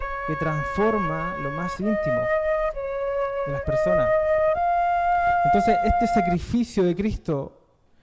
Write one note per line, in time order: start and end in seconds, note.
0.00 1.78 C#5
1.81 2.72 D#5
2.73 3.63 C#5
3.63 4.54 D#5
4.54 6.35 F5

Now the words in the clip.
que transforma lo más íntimo de las personas. Entonces, este sacrificio de Cristo